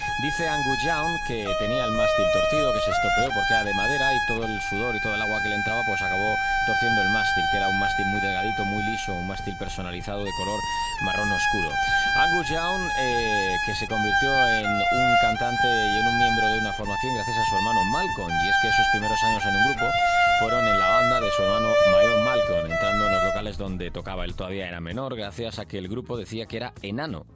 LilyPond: \new Staff \with { instrumentName = "violin" } { \time 4/4 \tempo 4 = 82 gis''2 dis''2 | f''8 g''8 gis''4 g''2~ | g''1~ | g''2 ais''4 gis''4 |
g''4 gis''2 g''4 | f''4 g''2 a''4~ | a''4 g''4 a''8 g''8 f''4 | e''4 d''2 e''4 | }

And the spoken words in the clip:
Dice Angus Young que tenía el mástil torcido, que se estropeó porque era de madera y todo el sudor y todo el agua que le entraba pues acabó torciendo el mástil, que era un mástil muy delgadito, muy liso, un mástil personalizado de color marrón oscuro. Angus Young, eh, que se convirtió en un cantante y en un miembro de una formación gracias a su hermano Malcolm, y es que sus primeros años en un grupo fueron en la banda de su hermano mayor Malcolm, entrando en los locales donde tocaba él todavía era menor, gracias a que el grupo decía que era enano.